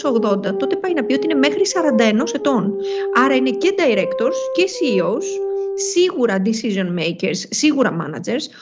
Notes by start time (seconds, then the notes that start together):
0.00 G#4
0.40 G4
0.83 G#4
1.69 C5
2.16 A#4
2.37 G#4
2.57 G4
3.83 C5
4.72 B4
5.13 G4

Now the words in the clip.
1980, τότε πάει να πει ότι είναι μέχρι 41 ετών. Άρα είναι και directors και CEOs, σίγουρα decision makers, σίγουρα managers,